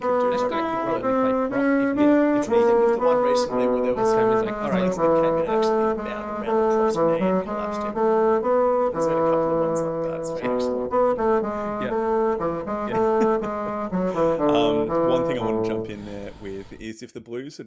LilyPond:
\new Staff \with { instrumentName = "bassoon" } { \time 4/4 \tempo 4 = 121 b4 e'4 c'4 cis'4 | d'4 ais4 b4 b,4 | a4 gis8 fis8 e4 a4 | gis4 a4 e8 fis8 gis4 |
a4 b4 e2~ | e4 b,4 b8 a8 gis4 | a4 e8 gis8 a4 gis4 | fis8 e8 d4 e4 a,4 | }